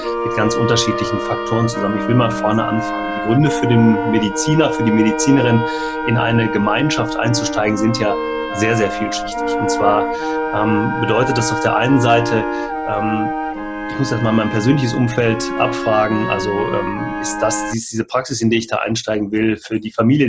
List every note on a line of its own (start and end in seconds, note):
0.00 0.87 A#3
0.00 1.70 F4
0.00 2.54 A#4
0.00 1.71 D5
0.87 1.71 G#3
1.71 2.55 G3
1.71 3.40 D#4
1.71 2.55 D#5
2.55 3.40 G#3
2.55 3.40 C5
2.55 4.25 F5
3.40 4.26 A#3
3.40 4.25 D4
3.40 7.62 A#4
4.25 6.77 D#3
4.25 9.33 D#4
4.25 8.48 G5
6.77 7.20 D#4
7.22 7.64 D4
7.64 8.05 C4
7.64 9.31 C5
8.05 8.48 A#3
8.48 9.32 G#3
8.48 10.17 F5
9.31 10.17 A#3
9.31 10.14 D4
9.31 13.54 A#4
10.14 11.01 D#3
10.14 11.83 D#4
10.14 11.88 G5
11.02 11.86 D#4
11.83 12.70 D4
11.83 12.67 F4
11.83 12.70 G#5
12.70 13.55 D#4
12.70 15.23 D#4
12.70 13.54 G5
13.54 15.22 G#3
13.54 15.22 C5
13.54 16.09 G#5
15.22 16.06 C#4
15.22 16.08 F4
15.22 17.33 C#5
16.07 16.92 F#3
16.07 16.50 F#4
16.07 16.93 A#5
16.53 16.93 F4
16.93 17.74 G#3
16.93 17.74 D#4
16.93 17.74 G#5
17.37 17.74 C5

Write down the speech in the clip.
mit ganz unterschiedlichen Faktoren zusammen. Ich will mal vorne anfangen. Die Gründe für den Mediziner, für die Medizinerin in eine Gemeinschaft einzusteigen, sind ja sehr, sehr vielschichtig. Und zwar ähm, bedeutet das auf der einen Seite, ähm, ich muss erstmal mein persönliches Umfeld abfragen. Also ähm, ist das diese Praxis, in die ich da einsteigen will, für die Familie,